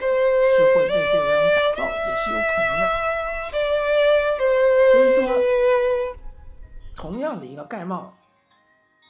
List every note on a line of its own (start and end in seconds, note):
0.00 0.88 C5
0.89 1.75 D5
1.75 3.52 E5
3.52 4.38 D5
4.38 5.26 C5
5.26 6.14 B4